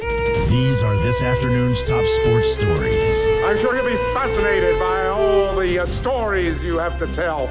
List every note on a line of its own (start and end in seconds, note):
0.00 0.47 A#4
0.50 1.86 B4
1.86 2.56 A4
2.56 2.79 G#4
2.79 3.72 A4
3.74 4.20 B4
4.23 5.15 A4
5.15 5.61 G4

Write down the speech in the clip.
These are this afternoon's top sports stories. I'm sure you'll be fascinated by all the uh, stories you have to tell.